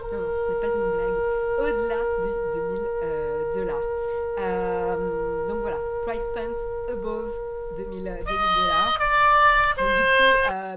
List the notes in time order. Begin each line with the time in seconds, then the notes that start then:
0.00 A#4
8.25 D#5
8.99 D5
9.76 C5